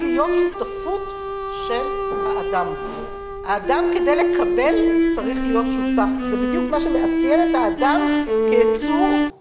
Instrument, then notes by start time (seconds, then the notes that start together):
viola
0.00 E4
0.24 F4
0.53 G4
3.63 F4
4.65 E4
5.20 C4
6.19 B3
6.74 E4
7.77 D4
8.27 A3
8.81 D4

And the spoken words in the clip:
להיות שותפות של האדם. האדם כדי לקבל צריך להיות שותף. זה בדיוק מה שמאפיין את האדם כיצור